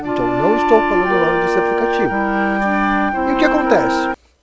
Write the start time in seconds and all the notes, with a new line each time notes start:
0.00 D4 F4 D5 A5
1.04 A#3 G5
2.08 G3 E4 A#4
2.59 D4 D5
3.12 C4 E4 C5
3.64 A#4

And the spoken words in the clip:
Então não estou falando o nome desse aplicativo. E o que acontece?